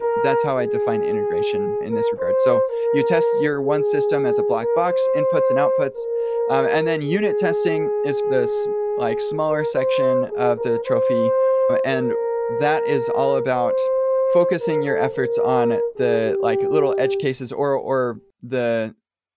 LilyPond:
\new Staff \with { instrumentName = "horn" } { \time 4/4 \tempo 4 = 111 ais'4 gis'2~ gis'8 ais'8 | c''4 ais'4. gis'4.~ | gis'8 ais'8 c''2 ais'4~ | ais'4 gis'2.~ |
gis'4. ais'8 c''4 gis'8 ais'8 | c''2 ais'2~ | ais'4 c''2 ais'8 a'8 | ais'4. gis'8 g'2 | }